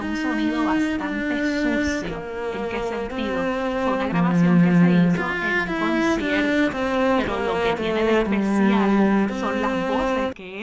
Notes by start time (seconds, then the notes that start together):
0.00 D#4
0.99 D4
2.07 A#3
3.10 C4
4.11 F3
5.16 F4
5.67 E4
6.20 D4
6.72 C4
7.26 A#3
7.77 A3
8.26 G3
9.29 C4